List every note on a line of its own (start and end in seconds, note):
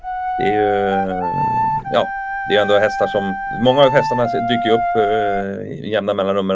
0.00 0.90 F#5
0.90 1.05 G5
1.08 1.20 F#5
1.20 1.81 A5
1.83 3.65 G5
3.65 4.22 A5
4.22 5.44 F5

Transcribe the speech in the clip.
det är ju, ja, det är ändå hästar som, många av hästarna dyker upp eh, jämna mellanrum med